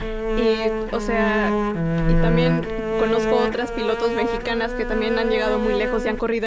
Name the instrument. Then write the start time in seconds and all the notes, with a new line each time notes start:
cello
0.00 A3
0.91 G#3
1.74 E3
2.64 A3
3.53 A#3
4.41 B3